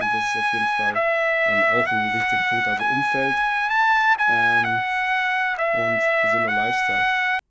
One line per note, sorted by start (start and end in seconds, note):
0.00 0.92 G#5
0.94 1.86 E5
1.86 2.78 F#5
2.79 3.70 G#5
3.70 4.16 A5
4.18 4.64 G#5
4.64 5.56 F#5
5.58 6.47 E5
6.47 7.39 F#5